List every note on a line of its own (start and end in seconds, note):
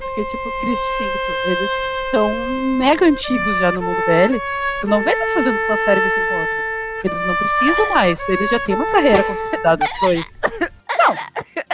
0.00 3.23 C5
3.23 3.77 D5
3.80 4.30 A4
4.30 4.85 C#5
4.86 7.04 A4
7.06 8.15 D5
8.18 8.69 C#5
8.69 9.78 A4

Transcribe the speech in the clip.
porque tipo, Chris Cincto, eles estão mega antigos já no mundo BL. Tu não vê eles fazendo fanservice um com o outro. Porque eles não precisam mais, eles já têm uma carreira consolidada, os dois. Não.